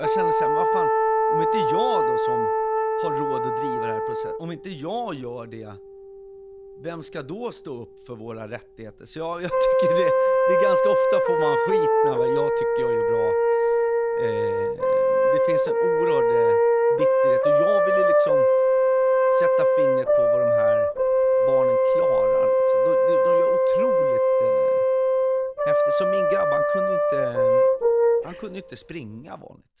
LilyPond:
\new Staff \with { instrumentName = "horn" } { \time 4/4 \tempo 4 = 68 a'1~ | a'4 g'2.~ | g'2~ g'8. c''4~ c''16~ | c''8. ais'8 a'8 ais'2~ ais'16~ |
ais'8. c''4 ais'4. c''8 d''16~ | d''8. c''2 d''4 c''16~ | c''1~ | c''4 d''2 c''8 ais'8 | }